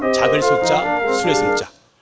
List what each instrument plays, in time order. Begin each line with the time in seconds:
0.00 tuba C4, trombone G4, horn C5, trumpet D#5
0.21 tuba A#3
0.40 tuba A3, trombone F4, trumpet F5
0.61 tuba F3, trombone D#4
0.80 tuba A#3, trombone D4, horn A#4
1.01 tuba G#3, trombone C4
1.21 tuba G3, trombone D4, horn G#4
1.46 tuba A#3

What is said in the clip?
작을 소자, 술의 승자.